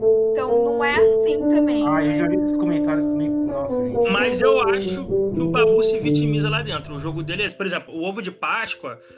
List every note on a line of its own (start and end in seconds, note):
0.00 0.46 A3
0.47 0.93 A#3
0.95 1.40 A3
1.40 3.47 D4
3.47 3.68 C#4
3.68 3.91 B3
3.94 4.17 A#3
4.18 4.40 B3
4.40 4.63 A3
4.63 4.84 G3
4.84 5.07 F#3
5.09 5.32 G3
5.33 5.55 E3
5.55 6.01 A3
6.02 6.48 D3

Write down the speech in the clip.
Então não é assim também. Ah, né? eu já vi esses comentários também. Nossa, gente. Mas eu acho que o Babu se vitimiza lá dentro. O jogo dele é, por exemplo, o ovo de Páscoa.